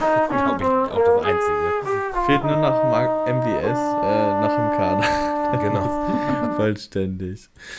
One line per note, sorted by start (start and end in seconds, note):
0.00 0.29 D#4
0.29 0.60 C#4
0.60 0.90 C4
0.93 1.23 A#3
1.23 1.83 G#4
1.85 2.13 G4
2.13 2.42 F4
2.42 3.63 D#4
3.65 6.67 D4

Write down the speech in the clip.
glaube ich, auch das Einzige. Fehlt nur noch Mark MVS äh, noch im Kader. genau. Vollständig.